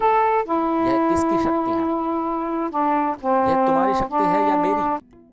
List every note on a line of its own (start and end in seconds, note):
0.00 0.44 A4
0.44 2.70 E4
2.70 3.16 D4
3.20 4.08 C4
4.08 4.99 D4